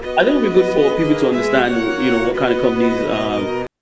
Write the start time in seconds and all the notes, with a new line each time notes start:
0.00 B3 F#4 B4 D#5
0.99 A#3 G#4
1.32 G#3 E5
1.64 A#3 F#4 C#5 F#5
2.32 B3 B4 D#5
3.01 B2
3.33 A#4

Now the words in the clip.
I think it'll be good for people to understand, you know, what kind of companies um,